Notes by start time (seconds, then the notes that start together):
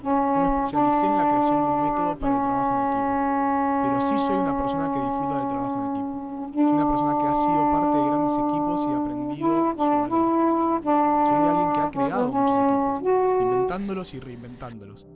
0.00 C#4
0.70 D4
2.17 C#4
6.49 D4
9.37 E4
9.75 D4
10.07 E4
10.82 D4
11.91 C#4
12.11 B3
12.29 C#4
13.01 F#4